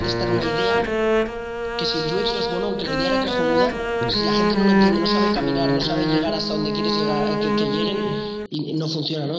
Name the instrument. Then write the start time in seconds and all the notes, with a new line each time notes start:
cello
0.00 A#2
0.42 A#3
0.85 A3
1.26 A#3
2.86 C4
3.27 B3
3.70 A#3
4.13 G#3
4.54 G3
4.93 G#3
5.39 C#3
5.84 D#3
6.25 G#3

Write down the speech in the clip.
testar una idea que si el UX no es bueno, aunque la idea era cojonuda, mm. si la gente no lo entiende, no sabe caminar, no sabe llegar hasta donde quieres llegar, que, que lleguen, y no funciona, ¿no?